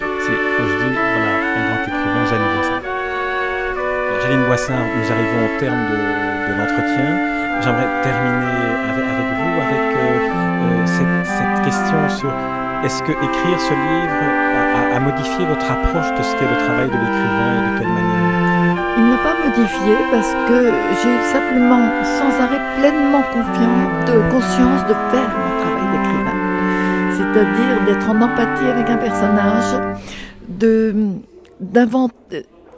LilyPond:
<<
  \new Staff \with { instrumentName = "trumpet" } { \time 4/4 \tempo 4 = 64 d''4 e''8 fis''8 g''4 fis''4 | d''4 e''4 fis''4 f''4~ | f''4 e''2 d''4~ | d''4 c''2 d''4 |
e''4 f''4 g''4 a''4 | g''2 f''2 | e''4 d''2 c''4~ | c''4 ais'4 a'8 g'4. | }
  \new Staff \with { instrumentName = "oboe" } { \time 4/4 a'2 d''4 cis''4 | b'4 a'2. | g'2 a'2 | g'8 f'8 e'4 g'2~ |
g'4 c''4 ais'4 a'4 | d''4 c''8 ais'8 a'4 g'4~ | g'4 a'4 e'2 | a'4 g'4 fis'4 d'4 | }
  \new Staff \with { instrumentName = "clarinet" } { \time 4/4 fis'4 e'4 d'8 e'8 fis'4~ | fis'4 e'4 d'2~ | d'4 c'2. | b4 c'4 e'4 d'4 |
c'4. d'8 e'4 f'4~ | f'4 e'4 f'4 d'4 | c'2 b4 c'4 | d'2 c'8 ais4. | }
  \new Staff \with { instrumentName = "cello" } { \time 4/4 d'4 cis'4 b4 ais4 | b4 cis'4 d'2 | b4 c'4 a4 f4 | g4 c4 c'4 b4 |
ais4 a4 g4 f4 | ais4 c'4 d'4 b4 | c'4 fis8 e8 fis8 gis8 a8 g8 | fis4 g4 d4 g,4 | }
>>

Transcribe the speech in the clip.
C'est, moi je dis, voilà, un grand écrivain, Jeanne Boissard. Alors Janine Boissard, nous arrivons au terme de, l'entretien. J'aimerais terminer avec, vous, avec euh, euh, cette, question sur est-ce que écrire ce livre a, modifié votre approche de ce qu'est le travail de l'écrivain et de quelle manière? Il n'a pas modifié parce que j'ai simplement sans arrêt pleinement conscience de faire mon travail d'écrivain. C'est-à-dire d'être en empathie avec un personnage, d'inventer